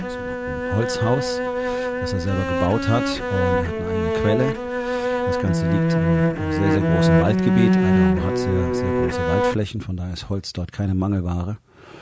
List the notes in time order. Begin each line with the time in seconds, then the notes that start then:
0.00 B3
2.27 C4
2.71 C#4
3.19 B3
3.66 A3
4.55 B3
5.45 E3
6.36 D#3
6.81 E3
7.26 F#3
8.19 B2
9.10 B3